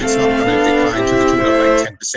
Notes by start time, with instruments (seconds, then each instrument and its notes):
0.00 cello A3, viola C4, violin A4 F5
0.44 cello B3, viola D4
0.92 cello C4, viola E4, violin G4 E5
1.38 cello A3, violin C5